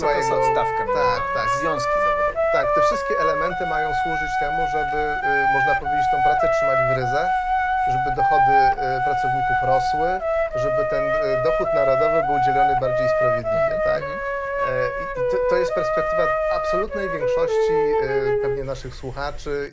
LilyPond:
\new Staff \with { instrumentName = "flute" } { \time 4/4 \tempo 4 = 103 a'4. b'8 cis''4 d''4 | e''8 d''8 cis''4 fis''2~ | fis''4 g''4 fis''4 e''4 | fis''2 g''4 fis''4~ |
fis''4. e''8 dis''2 | e''4 fis''4 dis''4 e''8 dis''8 | cis''2 b'4 dis''4~ | dis''4 cis''8 b'8 a'4 gis'4 | }